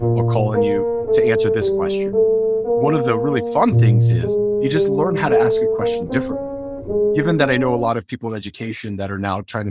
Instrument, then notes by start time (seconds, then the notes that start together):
tuba
0.00 A#2
0.53 A#3
1.06 A3
1.59 G3
2.12 A3
2.64 A#3
3.70 A#2
4.21 G#3
4.72 G3
5.27 A3
5.79 A#3
6.09 C4
6.30 C#4
6.88 G#3
7.38 C#4